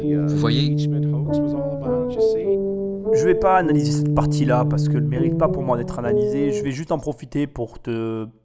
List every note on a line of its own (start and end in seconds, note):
0.00 1.20 D3
1.28 1.54 D4
1.54 1.84 C#4
1.85 2.15 B3
2.15 2.43 A3
2.43 3.03 G3
3.03 3.62 A3
3.62 5.12 D3
5.15 5.43 E3
5.43 6.03 F#3
6.04 6.64 G#3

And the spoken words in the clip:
Vous voyez? Je ne vais pas analyser cette partie-là parce qu'elle ne mérite pas pour moi d'être analysée. Je vais juste en profiter pour te